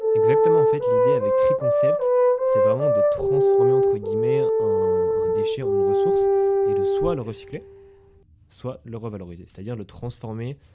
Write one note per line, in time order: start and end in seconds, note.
0.00 0.80 A4
0.80 1.19 B4
1.19 1.59 C5
1.60 1.99 D5
1.99 2.37 B4
2.37 2.77 C5
2.79 3.18 D5
3.18 3.98 G4
4.02 5.60 A4
5.60 7.20 G4